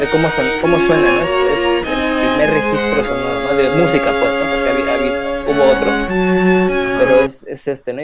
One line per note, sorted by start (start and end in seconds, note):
0.00 0.61 D#4
0.00 0.63 A#4
0.00 0.63 F#5
0.61 0.92 C#4
0.61 1.22 F4
0.61 1.83 C#5
0.61 1.22 G#5
0.93 1.21 C4
1.21 1.82 A#3
1.21 1.53 F#4
1.21 1.83 A#5
1.55 1.84 F4
1.83 2.44 C4
1.83 2.44 D#4
1.83 2.43 D#5
1.83 2.73 G#5
2.44 3.05 G#3
2.44 5.46 G#4
2.44 3.04 C5
2.73 3.02 F#5
3.02 5.45 C#4
3.02 7.14 C#5
3.02 5.44 F5
5.45 5.76 A3
5.45 6.07 C#4
5.45 6.09 F#5
5.77 6.07 G#3
6.07 6.68 F#3
6.07 7.00 F#4
6.07 6.68 A5
6.68 7.27 C#4
6.68 7.27 G#5
7.00 7.27 G#4
7.14 7.27 B4